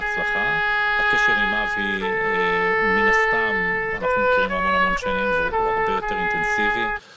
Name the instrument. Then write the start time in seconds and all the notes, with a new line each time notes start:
oboe
0.00 G#4
2.00 A4
4.00 B4
4.49 C#5
5.01 B4
5.51 A4
6.00 G#4